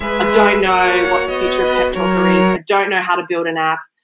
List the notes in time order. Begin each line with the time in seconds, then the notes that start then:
0.00 G#3 G#4 B4 E5
0.63 A#3 F#4 C#5 F#5
1.27 B3 D#5
1.59 B4
1.93 F#3 A#4 C#5